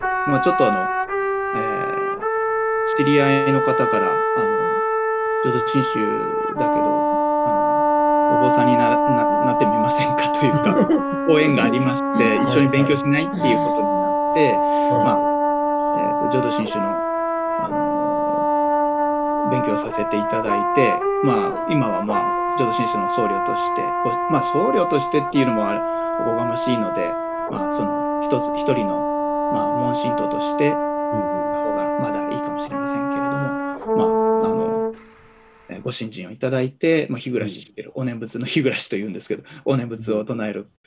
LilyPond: \new Staff \with { instrumentName = "trombone" } { \time 4/4 \tempo 4 = 55 fis'4 g'4 a'2~ | a'2 d'2~ | d'2 cis'2~ | cis'16 d'2. e'8.~ |
e'16 d'2 e'8 f'8 g'8 e'16~ | e'16 f'2. e'8.~ | e'4~ e'16 d'2~ d'8.~ | d'2 cis'4 a4 | }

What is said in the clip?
まあ、ちょっとあの、えー、知り合いの方からあの浄土真宗だけどあのお坊さんになななってみませんかというか、講演がありまして、一緒に勉強しないっていうことになって、はい。まあ、えーと浄土真宗の、あのー勉強させていただいて、まあ、今は、まあ、浄土真宗の僧侶として、ごまあ、僧侶としてっていうのもあれおこがましいので、まあ、その一つ一人の、まあ、門信徒としての方がまだいいかもしれませんけれども、まあ、あの、えーご信心をいただいて、まあ、日暮らししてる、お念仏の日暮らしというんですけど、お念仏を唱える、